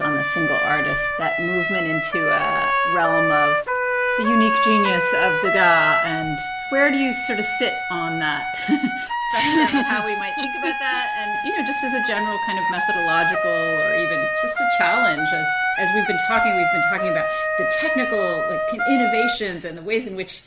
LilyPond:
\new Staff \with { instrumentName = "trumpet" } { \time 4/4 \tempo 4 = 99 d''2 e''4. d''8 | cis''4 d''4 b'4 cis''4 | b'4 e''4 fis''2~ | fis''2. ais''4 |
gis''1 | ais''4 gis''4 dis''2 | f''4 fis''4 gis''8 fis''8 f''4 | dis''2. f''4 | }